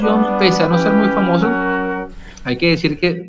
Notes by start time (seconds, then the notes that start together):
0.00 G3 B3 D4 B4
0.68 E3 C#4 G4
1.38 F#3 F#4 A#4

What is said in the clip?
Jones, pese a no ser muy famoso, hay que decir que